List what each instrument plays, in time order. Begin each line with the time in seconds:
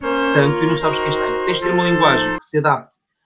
0.00 bassoon A#3, clarinet C#4, oboe C5, flute C#5
0.39 clarinet F4, oboe A#4
0.80 bassoon D#3, clarinet F#4, flute C5
1.58 bassoon F3, clarinet F4, oboe A4
1.98 clarinet D#4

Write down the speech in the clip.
tanto e não sabes quem está. E tu tens de ter uma linguagem que se adapte